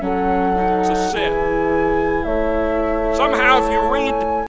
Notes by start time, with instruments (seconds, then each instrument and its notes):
0.00 bassoon F#3, viola C#4, horn A4, flute F#5
0.55 viola D#4
1.10 bassoon E3, viola E4, horn G#4, flute G#5
2.22 bassoon A3, horn C#5, flute E5
3.35 flute A5
3.93 flute G#5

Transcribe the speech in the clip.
It's a sin. Somehow, if you read